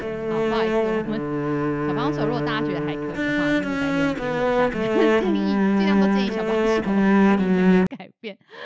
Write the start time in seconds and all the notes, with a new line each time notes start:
0.00 A3
1.04 D3
3.15 D4
3.63 C#4
4.18 B3
4.73 A3
5.22 G3
6.29 A3
6.85 G3
7.38 F#3